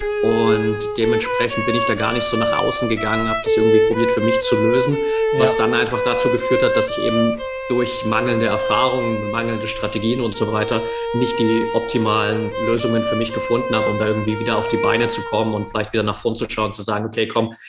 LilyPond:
\new Staff \with { instrumentName = "violin" } { \time 4/4 \tempo 4 = 122 gis'2 a'8 b'8 cis''4 | d''2 e''4 a'4 | b'8 c''8 b'4 a'2 | b'4 c''4 d''4 c''4~ |
c''1~ | c''4 ais'2.~ | ais'4. c''8 d''4 c''4~ | c''4 ais'2. | }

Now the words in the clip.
Und dementsprechend bin ich da gar nicht so nach außen gegangen, habe das irgendwie probiert für mich zu lösen, was ja. dann einfach dazu geführt hat, dass ich eben durch mangelnde Erfahrungen, mangelnde Strategien und so weiter nicht die optimalen Lösungen für mich gefunden habe, um da irgendwie wieder auf die Beine zu kommen und vielleicht wieder nach vorn zu schauen, zu sagen, okay, komm,